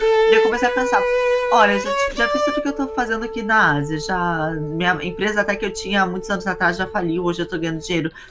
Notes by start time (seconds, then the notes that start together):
0.00 A4
0.54 B4
1.84 C#5
2.16 D5
2.65 A4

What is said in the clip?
Daí eu comecei a pensar, olha, já, já fiz tudo que eu tô fazendo aqui na Ásia, já minha empresa até que eu tinha muitos anos atrás já faliu, hoje eu tô ganhando dinheiro